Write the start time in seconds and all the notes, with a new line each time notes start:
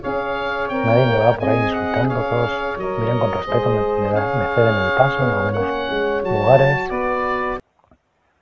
0.00 C#4 G#4 C#5 F5
0.68 C4 A#4 G5
1.05 A#3
1.39 C4 G#4 D#5 G#5
1.73 F#5
2.07 C#4 C#5 F5
2.77 F#3 A#4 D#5
3.44 G#3 G#4 C5
4.13 C#4 C#5 F5
5.19 B3
5.52 A#3 C#4 F#5
5.90 G#3
6.21 F#3 F#4 A5
6.88 B3 B4 D5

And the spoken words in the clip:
Pues nadie me va por ahí insultando, todos me miran con respeto, me, me ceden el paso en algunos lugares.